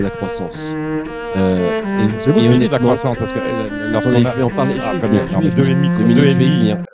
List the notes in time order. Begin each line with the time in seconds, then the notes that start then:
0.01 A#3
0.54 D#3
1.06 A#3
1.56 A3
1.83 G3
2.11 A3
2.61 A#3
3.15 C4
3.68 D4
4.22 A#3
4.50 G3
4.76 C4
5.00 C3
5.27 F3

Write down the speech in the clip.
la croissance. Et C'est vous et qui de la croissance parce que, lorsqu'on attendez, a je vais en parler, je ah vais très bien, venir, je non vais mais venir. 2,5 quoi, Dominique, 2 et je vais demi, venir.